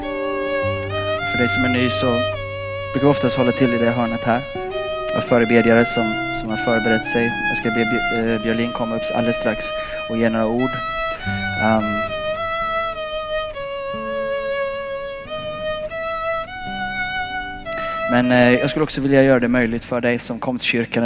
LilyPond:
\new Staff \with { instrumentName = "violin" } { \time 4/4 \tempo 4 = 102 cis''4. dis''8 f''4 dis''4 | cis''1 | dis''4 f''2 fis''4 | gis''4 f''4 dis''2~ |
dis''2 e''4 fis''4 | e''8 dis''8 e''4 dis''4 cis''4~ | cis''2 dis''4 e''4 | fis''2 e''4 dis''4 | }